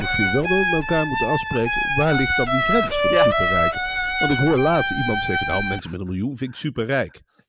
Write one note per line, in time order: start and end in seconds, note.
0.01 0.42 F#5
0.44 0.81 G#5
0.81 1.64 A5
1.64 2.06 G#5
2.08 2.46 F#5
2.46 2.88 E5
2.90 3.31 D5
3.31 3.72 E5
3.72 4.55 F#5
4.56 5.79 G5